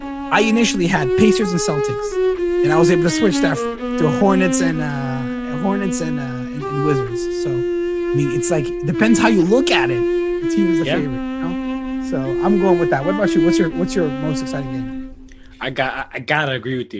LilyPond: \new Staff \with { instrumentName = "viola" } { \time 4/4 \tempo 4 = 127 cis'2 fis'4 gis'4~ | gis'8 fis'8 f'4. dis'8 cis'8 ais8 | b4 c'4 b2~ | b2 g'4 f'4~ |
f'2. e'4 | f'2 e'4 c'4~ | c'2 f'4. d'8 | e'4 c'2. | }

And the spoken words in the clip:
I initially had Pacers and Celtics, and I was able to switch that to Hornets and uh, Hornets and, uh, and, and Wizards. So, I mean, it's like it depends how you look at it. A team is a yeah. favorite, you know. So I'm going with that. What about you? What's your What's your most exciting game? I got I gotta agree with you.